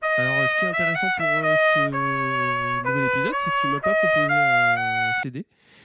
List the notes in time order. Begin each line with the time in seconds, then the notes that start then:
0.02 D#5
0.72 E5
0.95 F#5
1.19 E5
1.42 D#5
1.92 C#5
2.84 B4
3.32 C#5
3.82 D#5
4.29 F5
4.76 F#5